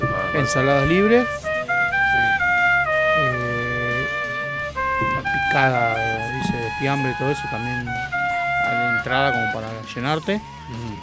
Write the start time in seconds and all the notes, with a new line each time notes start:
0.00 D5
1.43 D#5
1.67 F5
1.91 G5
2.39 F5
2.85 D#5
3.32 D5
4.75 C5
5.24 G5
5.73 F5
5.95 G5
6.18 G#5
7.85 F#5
8.11 F5
9.08 F#5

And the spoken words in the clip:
Ensaladas libres. Sí. Eh, la picada, eh, dice, de fiambre, todo eso también a la entrada como para llenarte.